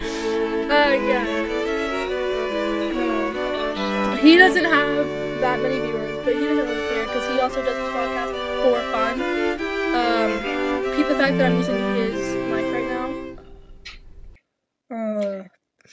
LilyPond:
<<
  \new Staff \with { instrumentName = "violin" } { \time 4/4 \tempo 4 = 144 a'2 b'4 cis''8 d''8 | e''4 d''2 cis''4 | d''4 e''4. d''4.~ | d''1 |
fis''4 g''4 e''2 | d''4 e''4 f''4 g''4 | f''2 e''4 d''4~ | d''4 c''2. | }
  \new Staff \with { instrumentName = "violin" } { \time 4/4 e'2~ e'8 b'8 a'4~ | a'8 ais'8 b'2 fis'4~ | fis'4 b'4 a'4 fis'4~ | fis'2. a'4 |
d''2 c''2 | d''4. c''8 b'8 a'8 g'4 | c''4 g'2 a'4 | g'1 | }
  \new Staff \with { instrumentName = "viola" } { \time 4/4 cis'2 e'2~ | e'8 fis'4. e'2 | d'2 cis'4 a4~ | a2. d'4 |
a'4 g'2.~ | g'2 f'4 e'4~ | e'4 d'4 c'2 | b4 e'2. | }
  \new Staff \with { instrumentName = "cello" } { \time 4/4 a2 gis4 a8 b8 | cis'4 b8 a8 gis4 ais4 | b8 a8 g4 a4 d4~ | d2. d'4~ |
d'8 cis'8 b4 c'2 | b4 c'4 d'4 e'4 | a4 b4 c'4 f4 | g4 c2. | }
>>